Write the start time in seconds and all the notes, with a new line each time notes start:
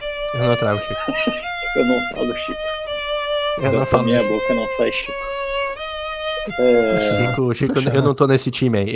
0.00 D5
0.70 D#5
1.41 F5
2.15 D#5
2.87 D5
3.58 C5
5.05 C#5
5.75 D#5
6.49 F5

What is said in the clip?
Eu não trago Chico. eu não falo Chico. Eu não falo minha Chico. boca não sai Chico. É... Chico, Chico eu não tô nesse time aí.